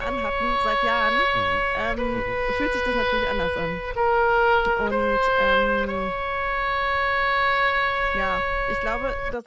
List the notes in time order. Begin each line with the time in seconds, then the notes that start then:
0.00 C#5
1.97 B4
3.96 A#4
4.90 C5
5.87 C#5